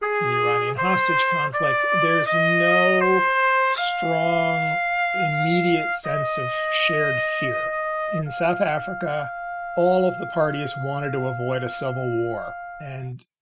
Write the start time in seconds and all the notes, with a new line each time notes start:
0.01 G#4
0.77 C5
1.52 D5
2.25 D#5
3.00 C5
3.76 F5
6.03 D#5
8.24 F5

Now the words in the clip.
the Iranian hostage conflict, there's no strong, immediate sense of shared fear. In South Africa, all of the parties wanted to avoid a civil war. And